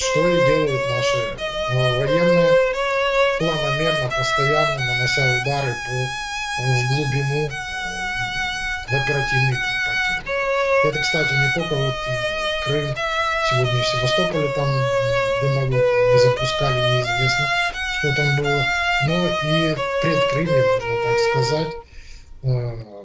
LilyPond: \new Staff \with { instrumentName = "violin" } { \time 4/4 \tempo 4 = 88 c''4 cis''4 dis''4 c''4 | cis''4 dis''4 e''4 fis''4 | gis''2. fis''4~ | fis''4 gis''4 fis''4 cis''4 |
fis''4 dis''2 e''4 | dis''4 cis''2 b'4 | dis''4 f''4 fis''4 f''4 | dis''4 cis''4 c''8 ais'4. | }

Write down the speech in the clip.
Что и делают наши военные, планомерно, постоянно нанося удары по, в глубину в оперативный тыл противника. Это, кстати, не только вот э, Крым, сегодня и в Севастополе там дымовуху не запускали, неизвестно, что там было, но и пред Крымье, можно так сказать, э,